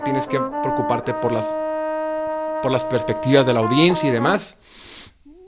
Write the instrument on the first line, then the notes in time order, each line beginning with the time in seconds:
trombone
0.00 D4
0.27 C4
0.51 D4
1.03 D#4
3.61 F4
3.92 D#4
4.16 C#4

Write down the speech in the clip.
tienes que preocuparte por las, por las perspectivas de la audiencia y demás.